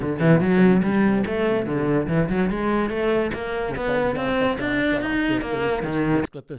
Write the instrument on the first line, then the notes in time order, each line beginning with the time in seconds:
cello
0.00 D3
0.19 E3
0.40 F#3
0.82 G3
1.26 A3
1.66 D3
2.08 E3
2.29 F#3
2.50 G#3
2.89 A3
3.33 A#3
3.76 B3
4.16 C4
4.59 D4
5.01 D#4
5.41 A#3
5.82 D#3